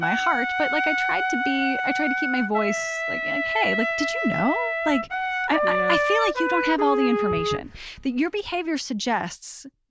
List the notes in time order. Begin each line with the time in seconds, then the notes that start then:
0.00 F#5
2.54 E5
5.09 F#5
5.52 D5
6.35 B4
6.78 G#4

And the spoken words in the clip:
my heart, but like I tried to be, I tried to keep my voice like, like hey, like, did you know? Like, I, Yeah. I, I feel like you don't have all the information. That your behavior suggests